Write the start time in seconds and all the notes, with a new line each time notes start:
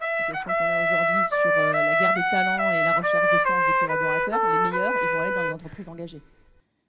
0.00 E5
0.33 F#5
0.48 E5
1.31 D5
1.73 E5
2.15 F#5
2.58 E5
3.02 D5
3.44 C5
3.88 B4
4.31 A4
4.72 B4